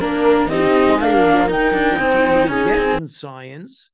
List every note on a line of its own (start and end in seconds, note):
0.00 0.48 A#3
0.00 0.50 D4
0.00 0.49 A#4
0.00 0.48 A#4
0.48 0.98 C4
0.48 1.01 D#4
0.48 0.98 G4
0.48 0.98 D#5
0.98 1.48 A#3
0.98 1.47 D4
0.98 1.98 A#4
0.98 1.49 F5
1.47 2.97 D#4
1.47 1.72 D#4
1.47 2.48 G5
1.72 1.97 D4
1.98 2.47 C4
1.98 2.49 C5
2.47 2.72 C#4
2.47 2.99 G#4
2.47 2.98 G#5
2.77 2.99 C4